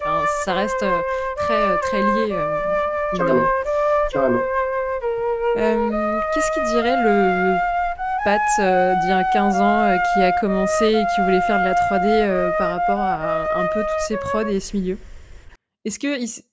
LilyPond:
\new Staff \with { instrumentName = "flute" } { \time 4/4 \tempo 4 = 132 d''4 c''2 d''4 | c''4 d''2 c''4 | d''4 c''2 ais'4~ | ais'4 dis''2 f''4~ |
f''4. fis''8 gis''4 fis''4~ | fis''4 f''2 dis''4 | f''2. dis''4 | f''8 fis''8 dis''2 cis''4 | }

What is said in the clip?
Enfin, ça reste très, très lié. Carrément. Carrément. Euh, qu'est-ce qui dirait le Pat euh, d'il y a 15 ans euh, qui a commencé et qui voulait faire de la 3D par rapport à un peu toutes ces prods et ce milieu? Est-ce que